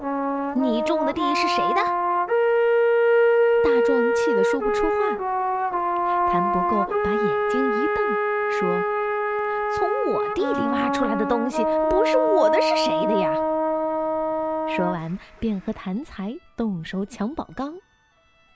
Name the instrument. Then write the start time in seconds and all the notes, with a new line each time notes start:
trombone
0.00 C#4
0.57 D#4
1.14 F4
2.28 A#4
4.59 G#4
5.18 F#4
5.72 F4
6.90 G#4
10.37 C#4
11.52 D#4